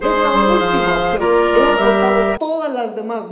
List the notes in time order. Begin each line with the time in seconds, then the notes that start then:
0.00 G#3 G#4 C5
0.33 G3
0.59 F3 F5
1.18 A#3 F4 A#4 D5
1.51 G#3
1.77 G3 G4 E5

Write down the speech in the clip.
Es la última opción. He agotado todas las demás.